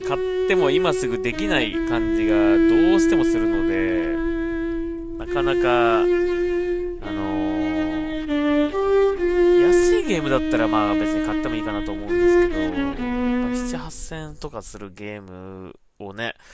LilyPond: \new Staff \with { instrumentName = "viola" } { \time 4/4 \tempo 4 = 139 fis'2. dis'4 | e'1~ | e'1~ | e'16 f'2.~ f'8.~ |
f'16 dis'2. d'8.~ | d'16 g'4 f'2 dis'8.~ | dis'1 | f'4 dis'8 cis'8 b2 | }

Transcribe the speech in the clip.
っても今すぐできない感じがどうしてもするので、なかなか、あのー、安いゲームだったらまあ別に買ってもいいかなと思うんですけど、やっぱ7、8000とかするゲームをね、